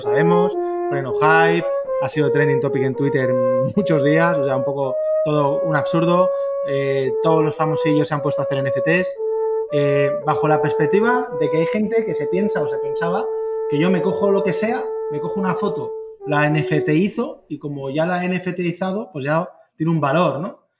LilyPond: \new Staff \with { instrumentName = "horn" } { \time 4/4 \tempo 4 = 113 gis'4 f'4 gis'4 cis''8 c''8 | ais'4 gis'8 ais'8 c''4 cis''4~ | cis''4 dis''4 cis''2~ | cis''4~ cis''16 a'4 b'4 cis''8.~ |
cis''4~ cis''16 a'4 d''4 a'8.~ | a'4~ a'16 b'4 a'4.~ a'16~ | a'1~ | a'2~ a'8 g'8 fis'4 | }